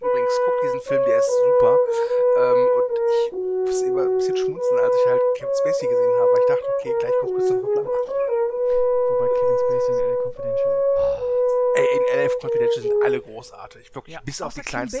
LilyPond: \new Staff \with { instrumentName = "horn" } { \time 4/4 \tempo 4 = 145 b'2 cis''4 b'4~ | b'8 ais'8 b'2 ais'4 | fis'2. b'4~ | b'4 cis''4 b'2 |
cis''8 ais'8 b'8 fis'4 gis'8 b'8 cis''8 | ais'8 b'2.~ b'8~ | b'4 cis''2 b'4~ | b'2 ais'4 gis'4 | }